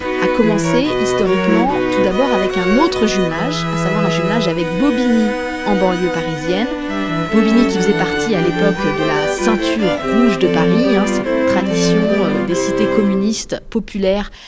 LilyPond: <<
  \new Staff \with { instrumentName = "violin" } { \time 4/4 \tempo 4 = 144 b'4. cis''8 dis''4 cis''4 | b'4 dis''4 fis''4 dis''4 | e''2. fis''4~ | fis''1~ |
fis''8 e''2 fis''4. | g''2.~ g''8 f''8 | e''4 d''2 c''4 | d''2 c''2 | }
  \new Staff \with { instrumentName = "violin" } { \time 4/4 fis'4 gis'8 ais'8 b'4 ais'4 | fis'4 b'4 cis''4 b'4~ | b'1~ | b'1~ |
b'4. a'2~ a'8 | g'8 a'8 b'8 c''8 d''8 b'8 c''8 d''8 | g'4 a'4 g'8 f'8 e'4 | a'4 g'8 f'8 e'2 | }
  \new Staff \with { instrumentName = "viola" } { \time 4/4 dis'4 e'4 fis'4. e'8 | dis'4 fis'2. | gis'2. dis'4~ | dis'2.~ dis'8 d'8~ |
d'4. cis'4 d'4.~ | d'4 g'4. f'8 e'8 d'8 | c'2 b4 c'4~ | c'4 b4 g2 | }
  \new Staff \with { instrumentName = "cello" } { \time 4/4 b4 e4 b,4 fis4 | b,4 b4 ais4 b4 | e2. b4~ | b1~ |
b8 g8 e8 a8 g8 fis8 e8 d8 | e8 f8 g8 a8 b8 g8 a8 b8 | c'4 f4 g4 a8 g8 | f4 g4 c2 | }
>>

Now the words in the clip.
a commencé historiquement tout d'abord avec un autre jumelage, à savoir un jumelage avec Bobigny en banlieue parisienne. Bobigny qui faisait partie à l'époque de la ceinture rouge de Paris, hein, cette tradition euh, des cités communistes populaires